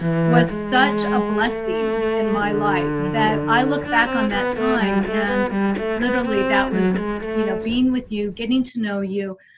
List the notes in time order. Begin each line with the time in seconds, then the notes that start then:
0.00 E3
0.49 G#3
1.45 A3
2.41 D3
3.85 D4
4.05 C4
4.32 B3
4.56 A3
4.79 G3
5.06 A3
5.27 B3
5.50 G3
5.77 A3
6.02 B3
6.24 C4
6.71 F#3
6.97 G#3
7.20 A3